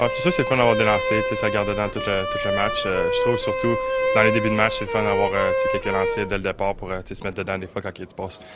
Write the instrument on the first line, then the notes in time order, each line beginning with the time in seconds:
violin
0.00 C5
1.95 D5
2.93 B4
3.40 C5
4.85 A#4
5.33 C5
5.82 A#4